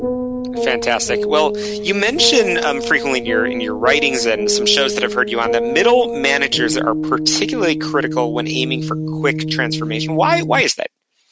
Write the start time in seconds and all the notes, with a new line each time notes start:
0.00 B3
0.54 A#3
1.05 G#3
2.16 A#3
3.25 B3
3.82 A#3
4.33 G#3
5.43 A#3
6.54 D#3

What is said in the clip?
Fantastic. Well, you mention um, frequently in your in your writings and some shows that I've heard you on that middle managers are particularly critical when aiming for quick transformation. Why? Why is that?